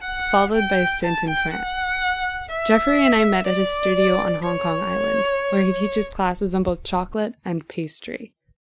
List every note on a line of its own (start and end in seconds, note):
0.00 0.49 F#5
0.53 1.02 G5
1.02 1.27 A5
1.27 1.51 G5
1.51 2.48 F#5
2.48 3.44 E5
3.44 4.41 D5
4.42 6.13 C#5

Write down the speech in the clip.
followed by a stint in France. Jeffrey and I met at his studio on Hong Kong Island, where he teaches classes on both chocolate and pastry.